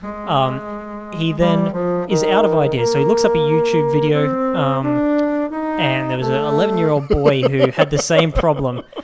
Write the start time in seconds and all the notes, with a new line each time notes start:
0.02 G#3
1.39 G3
1.72 F3
2.08 D#3
2.76 A#3
4.12 C4
4.82 D4
5.50 D#4
6.20 A3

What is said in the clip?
Um, he then is out of ideas. So he looks up a YouTube video, um, and there was an 11 year old boy who had the same problem,